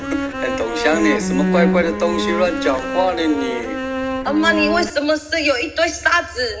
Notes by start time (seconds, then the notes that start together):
0.00 C#4
0.32 C4
0.61 A#3
0.92 G#3
1.20 F#3
1.87 G#3
2.45 C#4
2.78 C4
3.08 A#3
3.63 C4
4.26 G#3